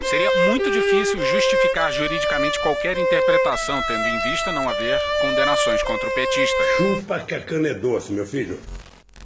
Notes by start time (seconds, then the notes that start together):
0.02 C5
0.58 G4
1.17 C5
1.75 D5
2.93 C5
3.51 E5
4.67 D5
5.84 C5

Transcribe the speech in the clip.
Seria muito difícil justificar juridicamente qualquer interpretação, tendo em vista não haver condenações contra o petista. Chupa que a cana é doce, meu filho.